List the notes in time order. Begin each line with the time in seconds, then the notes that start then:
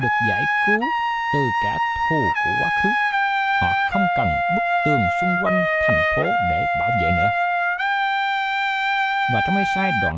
0.00 G#5
0.80 A#5
2.34 G#5
3.12 G5
3.91 F5
5.45 D#5
6.23 F5
7.78 G5